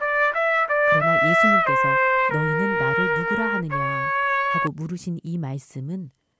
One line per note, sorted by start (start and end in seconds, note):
0.00 0.33 D5
0.34 0.67 E5
0.68 1.00 D5
1.00 1.66 E5
1.66 2.30 C5
2.30 3.63 A#4
3.70 4.67 C#5